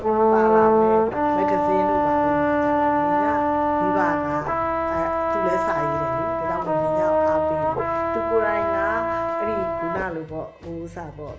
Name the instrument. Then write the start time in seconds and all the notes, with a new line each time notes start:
trombone
0.00 A3
1.12 D4
4.47 E4
6.65 D#4
7.78 E4